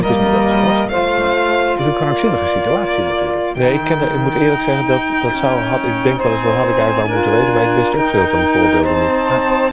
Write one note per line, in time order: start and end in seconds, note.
0.00 0.87 G3
0.00 0.90 A#3
0.00 0.88 A#4
0.00 0.88 D#5
0.87 1.75 A3
0.87 3.55 F4
0.87 1.79 C5
0.87 1.76 F5
1.78 3.54 A#3
1.78 6.17 A#4
1.78 3.54 D5
3.54 4.42 D#3
3.54 7.09 D#4
3.54 6.19 G5
4.42 5.30 D#4
5.32 6.19 C#4
6.17 7.06 C4
6.17 7.05 C5
6.17 7.96 G#5
7.06 7.94 D4
7.06 7.94 F4
7.06 8.83 A#4
7.94 9.70 D#4
7.94 8.84 D#4
7.94 8.84 G5
8.83 9.71 C4
8.83 9.71 C5
8.83 9.71 A5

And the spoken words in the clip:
Ik wist niet dat het zo was trouwens, maar dat is een krankzinnige situatie natuurlijk. Nee, ik, ken de, ik moet eerlijk zeggen, dat, dat zou, had, ik denk wel eens, dat had ik eigenlijk wel moeten weten, maar ik wist ook veel van die voorbeelden niet. Nee.